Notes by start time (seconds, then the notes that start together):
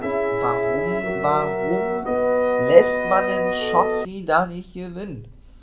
0.00 C#4 E4 G#4 E5
1.01 F#3 F#4 A#4
2.04 B3 B4 D#5
3.58 A4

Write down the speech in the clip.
warum, warum lässt man den Shotzi da nicht gewinnen?